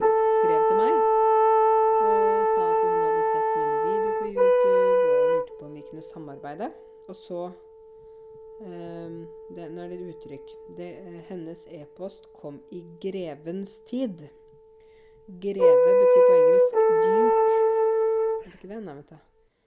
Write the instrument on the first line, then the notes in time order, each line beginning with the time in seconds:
horn
0.00 A4
4.35 B4
5.48 A4
15.59 B4
16.73 A4